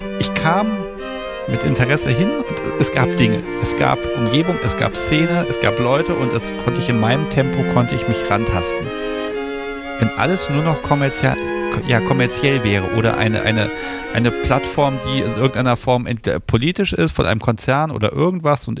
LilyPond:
<<
  \new Staff \with { instrumentName = "violin" } { \time 4/4 \tempo 4 = 122 d''2 dis''4 f''8 dis''8 | d''4 c''2 ais'4 | d''4 e''4 f''4 d''4 | ais'4 dis''2 f''4~ |
f''4 cis''4 dis''4 f''4~ | f''2 fis''4 gis''4 | ais''4 gis''2 fis''4~ | fis''4 f''4 dis''2 | }
  \new Staff \with { instrumentName = "violin" } { \time 4/4 b'2 c''2 | ais'2 a'4 f'4 | ais'2 c''4 ais'4 | f'4 ais'2 a'4 |
c''4 ais'4 gis'2 | cis''2. b'4 | ais'4 dis''4 cis''8 b'8 ais'4~ | ais'4 gis'8 ais'8 c''2 | }
  \new Staff \with { instrumentName = "viola" } { \time 4/4 g'2. f'4~ | f'4 g'4 f'8 dis'8 d'4 | f'4 g'4 f'2 | d'4 dis'8 f'8 g'4 c'4 |
f'2 dis'4 cis'4 | gis'2 cis'8 dis'8 f'4 | fis'2 f'4. dis'8 | cis'8 dis'8 f'8 fis'8 gis'2 | }
  \new Staff \with { instrumentName = "cello" } { \time 4/4 g2 c'8 ais8 a4 | ais4 dis4 f4 ais,4 | ais4 a8 g8 a8 f8 ais4~ | ais8 gis8 g8 f8 g4 f4 |
a4 ais4 c'4 cis'4~ | cis'4 b4 ais4 gis4 | fis4 b4 cis'4 dis'4 | ais8 c'8 cis'4 gis2 | }
>>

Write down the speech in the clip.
ich kam mit Interesse hin und es gab Dinge. Es gab Umgebung, es gab Szene, es gab Leute und das konnte ich in meinem Tempo, konnte ich mich rantasten wenn alles nur noch kommerziell, ja, kommerziell wäre oder eine, eine, eine Plattform, die in irgendeiner Form entweder politisch ist, von einem Konzern oder irgendwas und